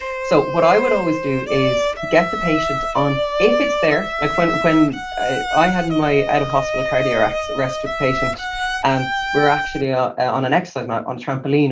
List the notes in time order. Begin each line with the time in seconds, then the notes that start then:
0.00 C5
1.46 D5
1.96 E5
2.94 D5
3.90 E5
4.92 F#5
5.90 D#5
7.86 E5
8.38 F#5
8.84 G5